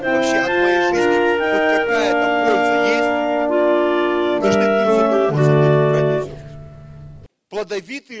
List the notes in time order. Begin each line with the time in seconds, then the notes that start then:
0.00 C4 E4 C5 G5
0.45 F4 A5
0.92 D4 A#4 A#5
1.39 D#4 G5
1.87 A#3 D4 F5
3.48 F4 D5
4.39 G3 A#4 E5
4.84 A3 C#4 A4
5.09 G4
5.29 D3 A3 F#4 D5